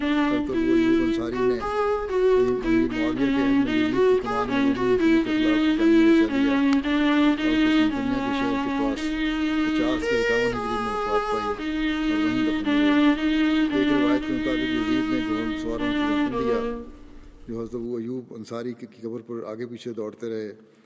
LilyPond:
\new Staff \with { instrumentName = "viola" } { \time 4/4 \tempo 4 = 114 d'4 e'4. fis'8 gis'4 | fis'4 e'8 dis'8 cis'4 dis'8 fis'8 | gis'8 cis'8 fis'8 e'8 dis'4 e'4 | cis'4 d'4 dis'4 cis'4~ |
cis'4 dis'2 ais'4 | gis'2 dis'2 | d'4 dis'4 d'4 dis'4~ | dis'2 d'4 ais4 | }